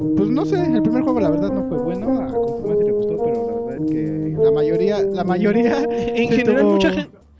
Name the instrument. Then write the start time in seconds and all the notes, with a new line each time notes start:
tuba
0.00 D#3
0.57 D#4
1.18 D4
1.47 C4
1.72 B3
2.05 C4
2.32 A#3
2.62 G#3
3.18 A#3
3.75 D#3
4.36 A3
4.94 G3
5.25 F3
5.52 A#3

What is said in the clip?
Pues no sé, el primer juego la verdad no fue bueno, a Consumar sí le gustó, pero la verdad es que la mayoría, la mayoría En general, tuvo- mucha gente,